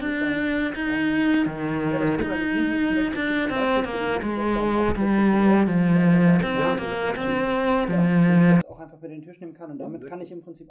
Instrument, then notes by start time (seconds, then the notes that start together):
cello
0.00 D4
0.75 D#4
1.46 D#3
2.21 D#4
3.15 D4
3.49 C4
3.84 A#3
4.22 G#3
4.95 G3
5.66 F3
6.42 C4
6.78 A#3
7.15 C4
7.88 F3